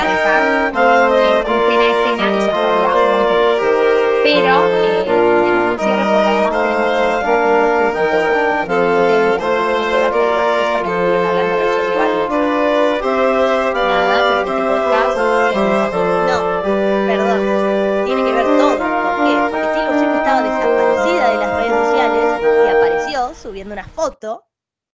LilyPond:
<<
  \new Staff \with { instrumentName = "clarinet" } { \time 4/4 \tempo 4 = 83 g''4 f''8 dis''8 d''4 dis''4 | d''4 c''2 ais'4 | dis''4 f''2 g''4 | f''4 c''4 d''4 c''4~ |
c''4 d''4 e''4 f''4 | e''4 f''8 e''8 d''2~ | d''4 dis''4 f''4 g''4~ | g''4 f''2 g''4 | }
  \new Staff \with { instrumentName = "violin" } { \time 4/4 ais'4 c''4 ais'4. c''8~ | c''8 ais'4. a'4 f'4 | ais'4 c''4 ais'2 | a'4 c''4 ais'4 a'4~ |
a'4 b'4 c''4 d''4 | c''2. b'4~ | b'4 c''4 ais'2 | c''2 ais'2 | }
  \new Staff \with { instrumentName = "trombone" } { \time 4/4 dis'4 c'4 f'4 g'8 f'8~ | f'4 g'4 f'8 dis'8 d'4 | dis'2 d'4 dis'8 d'8 | c'4 f'2.~ |
f'2 g'2~ | g'4 f'8 g'8 a'4 g'4~ | g'2 f'4 dis'4~ | dis'2 d'4 ais4 | }
  \new Staff \with { instrumentName = "bassoon" } { \time 4/4 dis'8 cis'8 a4 ais4 g8 a8 | ais4 dis4 f4 ais,4 | g4 a4 ais4 dis4 | f4 a4 ais4 f4 |
f'8 dis'8 d'4 c'4 b4 | c'8 b8 a8 g8 f4 g4~ | g4 c'8 d'8 dis'8 d'8 dis'8 d'8 | c'8 ais8 gis4 ais4 dis4 | }
>>